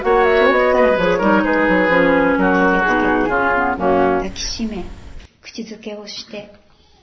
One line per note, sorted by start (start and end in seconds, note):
0.00 0.50 A#3
0.00 0.94 F#4
0.00 0.75 C#5
0.00 0.23 F#5
0.23 0.47 E5
0.50 0.97 B3
0.50 0.97 D#5
0.75 1.18 B4
0.97 1.20 F3
0.97 1.19 G#4
0.97 1.44 C#5
1.18 1.44 G3
1.18 1.89 D#4
1.18 1.41 A#4
1.44 1.67 G#3
1.44 2.38 G#4
1.44 2.37 B4
1.68 1.88 F#3
1.88 2.35 F3
1.88 2.82 C#4
2.37 2.84 F#3
2.37 3.29 F#4
2.37 2.81 A#4
2.81 3.28 B2
2.81 3.29 D#4
2.81 3.75 G#4
3.28 3.75 C#3
3.28 3.53 C#4
3.28 3.76 F4
3.54 3.77 B3
3.77 4.24 F#2
3.77 4.24 A#3
3.77 4.25 C#4
3.77 4.24 F#4